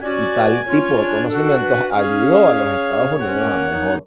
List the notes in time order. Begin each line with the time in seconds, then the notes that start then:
0.00 C#4 F#4 D5 G#5
0.33 B3
0.65 C#4 F4 C#5
0.98 D4
1.27 F#4 A4 F#5
1.61 B4
1.89 C#4 G#4 C#5 F5
3.19 C4 C#4 F#5
3.36 A#3
3.69 D#4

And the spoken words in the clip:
Y tal tipo de conocimientos ayudó a los Estados Unidos a mejor